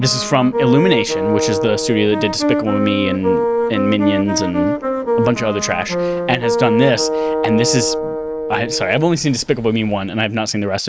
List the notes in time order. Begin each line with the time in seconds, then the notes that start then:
0.00 G#3
0.52 A#3
1.07 D#3
2.09 D#4
2.39 D4
2.65 C4
3.22 A#3
3.72 C4
3.97 D4
4.26 D#4
4.52 D4
4.81 C4
5.05 A#3
5.34 G#3
5.88 F3
6.40 A#3
6.94 D#3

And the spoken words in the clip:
This is from Illumination, which is the studio that did Despicable Me and and Minions and a bunch of other trash, and has done this. And this is, I sorry, I've only seen Despicable Me one, and I have not seen the rest